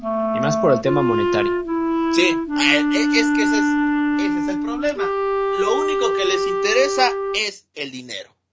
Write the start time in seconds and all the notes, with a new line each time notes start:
0.00 A3
0.83 F4
1.64 E4
2.46 D4
4.95 G4